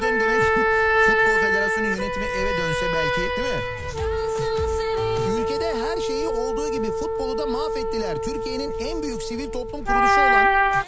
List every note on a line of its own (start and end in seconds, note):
0.00 1.97 A4
1.98 3.93 B4
3.93 9.84 A4
9.85 10.84 G4